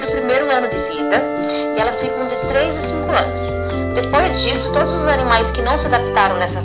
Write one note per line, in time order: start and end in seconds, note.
0.00 0.93 A3
0.00 2.76 A4
0.00 0.95 C#5
0.00 0.92 E5
0.93 1.86 D4
0.93 1.87 D5
0.93 3.71 F5
1.87 2.80 A3
1.87 2.79 C5
2.76 3.70 B3
2.76 4.15 G4
2.76 4.18 D5
3.70 4.63 C4
3.70 4.63 E5
4.16 4.39 A4
4.16 5.54 C5
4.42 4.62 A#4
4.62 5.53 F3
4.62 5.55 A4
4.62 6.46 D5
5.53 6.45 G3
5.53 6.46 G4
5.53 6.46 B4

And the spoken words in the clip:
do primeiro ano de vida e elas ficam de 3 a 5 anos. Depois disso, todos os animais que não se adaptaram nessa